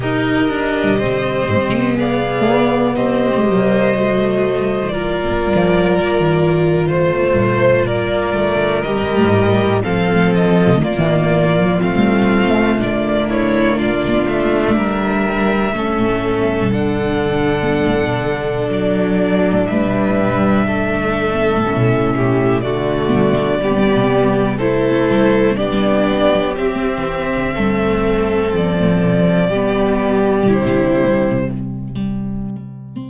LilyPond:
<<
  \new Staff \with { instrumentName = "violin" } { \time 4/4 \tempo 4 = 61 dis''2 f''4 dis''4~ | dis''4 d''2 c''4 | d''4 dis''4 f''8 dis''8 d''4 | f''4 d''8 cis''8 d''8 e''4.~ |
e''4 fis''2 d''4 | e''2. d''4~ | d''4 c''4 d''4 e''4~ | e''4 d''2 c''4 | }
  \new Staff \with { instrumentName = "violin" } { \time 4/4 ais'4 c''4 d''4 c''4~ | c''4 ais'2 c''4 | ais'2 a'4 f'4~ | f'4. e'8 f'4 ais'4 |
a'1 | b'4 a'4. g'8 fis'4 | g'4 a'4 g'2 | a'2 g'2 | }
  \new Staff \with { instrumentName = "viola" } { \time 4/4 g'2 gis'4 g'4 | fis'4 f'2.~ | f'4 g'4 c'4 ais4 | c'4 d'2. |
cis'4 d'2.~ | d'2 cis'4 a4 | b4 e'4 d'4 c'4~ | c'2 b4 e'4 | }
  \new Staff \with { instrumentName = "cello" } { \time 4/4 dis'8 d'8 c'4 b4 c'8 ais8 | a4 ais2 a4 | ais8 a8 g4 f4 ais4 | a4 ais4. a8 g4 |
a4 d2 fis4 | g4 a4 a,4 d4 | g4 a4 b4 c'4 | a4 f4 g4 c4 | }
>>